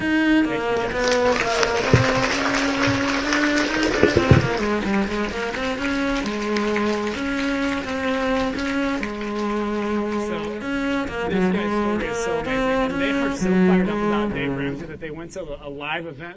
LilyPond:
\new Staff \with { instrumentName = "cello" } { \time 4/4 \tempo 4 = 130 dis'4 ais4 b4 ais4 | c'4 cis'2 d'4 | dis'8 d'8 c'8 ais8 gis8 g8 gis8 ais8 | c'8 cis'4 gis2 cis'8~ |
cis'4 c'4. cis'4 gis8~ | gis2. cis'4 | ais8 fis8 gis4 ais4 c'4 | cis'4 fis4 gis4 cis4 | }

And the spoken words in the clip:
Thank you, guys. Appreciate that. So this guy's story is so amazing, and they are so fired up about Dave Ramsey that they went to a live event.